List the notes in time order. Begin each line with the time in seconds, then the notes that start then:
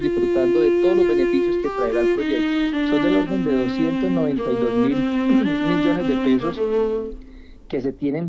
0.00 F4
1.63 G4
1.91 F4
2.18 D#4
2.72 D4
3.26 C4
4.38 A#3
4.90 C4
5.44 D4
5.98 C4
6.39 A#3
6.56 A3